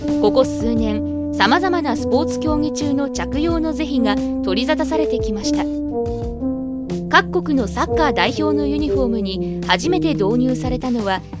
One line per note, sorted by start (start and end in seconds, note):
0.00 1.97 D4
1.97 3.94 B3
3.94 4.91 C4
4.91 5.41 A3
5.42 5.91 D4
5.91 6.39 A#3
6.39 6.87 C4
6.87 7.86 F3
7.87 8.34 A#3
8.34 8.83 G#3
8.85 9.34 G3
9.34 9.83 F3
9.85 10.81 D#3